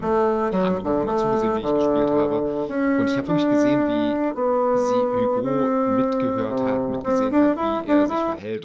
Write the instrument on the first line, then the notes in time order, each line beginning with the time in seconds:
bassoon
0.01 A3
0.51 F#3
0.84 D3
1.05 A3
1.62 D3
2.68 C#4
3.27 D4
4.35 B3
5.42 C4
6.47 C3
7.03 C4
7.30 D4
7.56 E4
7.87 D4
8.08 E4